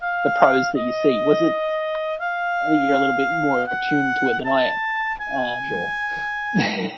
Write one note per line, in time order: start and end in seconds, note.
0.00 0.74 F5
0.74 2.18 D#5
2.18 3.66 F5
3.66 4.40 F#5
4.43 5.18 A5
5.18 6.65 G#5